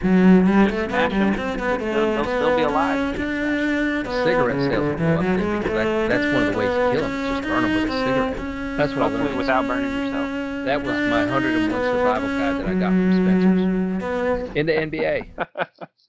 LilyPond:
\new Staff \with { instrumentName = "cello" } { \time 4/4 \tempo 4 = 133 fis4 g8 a8 b8 g8 c'8 b8 | a4 b4 cis'4 d'4~ | d'4 b4 cis8 d8 e8 fis8 | gis8 a4 d'4 b4 cis'8~ |
cis'8 dis'4 c'4 cis'4.~ | cis'1 | d'4 dis'4 b4 cis'4 | fis2. b4 | }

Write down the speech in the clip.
just smash them. They'll, they'll still be alive. You can't smash them. Well, cigarette sales will go up then because that that's one of the ways you kill them. Is just burn them with a cigarette. That's what I learned. Hopefully, without burning yourself. That was process. my 101 survival guide that I got from Spencer's. In the NBA,